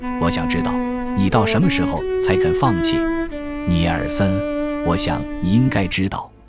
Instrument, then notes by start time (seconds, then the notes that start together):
viola
0.00 B3
1.32 A3
1.61 C#4
1.98 F#4
2.63 E4
3.30 D4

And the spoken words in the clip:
我想知道你到什么时候才肯放弃，尼尔森？我想你应该知道，